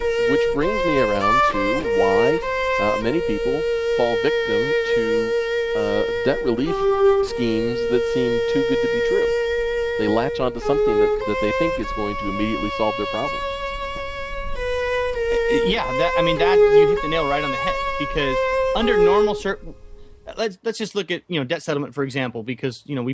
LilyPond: \new Staff \with { instrumentName = "viola" } { \time 4/4 \tempo 4 = 99 ais'4 c''4 d''8 c''8 ais'4 | c''4 ais'2.~ | ais'2. g'4 | ais'1~ |
ais'4. gis'4 c''4 cis''8~ | cis''1 | b'4 ais'4 c''4 gis'4 | cis''2 c''4 gis'4 | }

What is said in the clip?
which brings me around to why uh, many people fall victim to uh, debt relief schemes that seem too good to be true. They latch onto something that, that they think is going to immediately solve their problems. Uh, yeah, that I mean that you hit the nail right on the head because under normal cir- let's let's just look at you know debt settlement for example because you know we